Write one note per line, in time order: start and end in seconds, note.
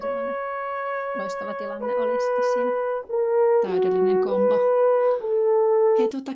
0.00 1.80 C#5
1.80 3.03 B4
3.09 3.66 A#4
3.66 4.27 F#4
4.27 5.19 B4
5.20 6.11 A4